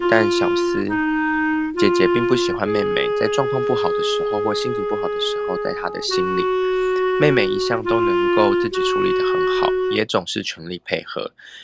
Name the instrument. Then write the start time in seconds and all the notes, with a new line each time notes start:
clarinet
0.00 F4
0.87 D#4
1.73 F4
2.60 G#4
6.08 F#4
7.83 F4
8.70 F#4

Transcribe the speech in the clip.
但小思姐姐并不喜欢妹妹在状况不好的时候或心情不好的时候，在她的心里，妹妹一向都能够自己处理得很好，也总是全力配合。